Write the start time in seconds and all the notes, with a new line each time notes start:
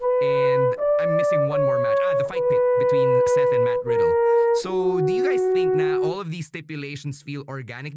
0.00 B4
0.78 D5
1.50 C#5
2.33 B4
3.85 A#4
4.64 F#4